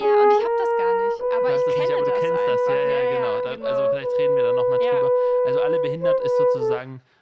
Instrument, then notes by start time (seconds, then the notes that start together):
horn
0.00 G#4
0.38 A#4
1.19 B4
3.60 C#5
4.01 B4
6.00 C5
6.19 B4
6.58 A4